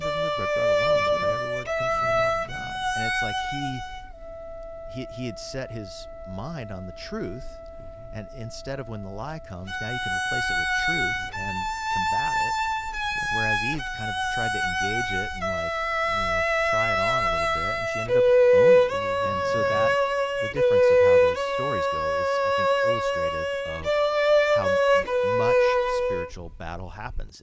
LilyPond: \new Staff \with { instrumentName = "violin" } { \time 4/4 \tempo 4 = 73 d''2 e''4 fis''4~ | fis''4 e''2.~ | e''2.~ e''8. fis''16~ | fis''4.~ fis''16 a''2 gis''16~ |
gis''8. fis''2 e''4~ e''16~ | e''2 b'4 cis''4~ | cis''4 b'4 cis''2~ | cis''4 d''4 cis''8 b'4. | }